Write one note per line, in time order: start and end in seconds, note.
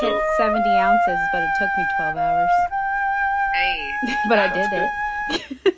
0.00 0.53 D#5
0.53 1.07 F5
1.07 2.14 G5
2.15 2.68 F5
2.70 3.76 G5
3.76 5.36 G#5